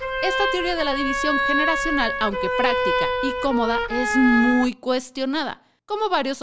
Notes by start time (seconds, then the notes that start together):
0.00 C5
0.77 C#5
2.32 B4
3.49 A#4
3.89 G#4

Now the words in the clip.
Esta teoría de la división generacional, aunque práctica y cómoda, es muy cuestionada, como varios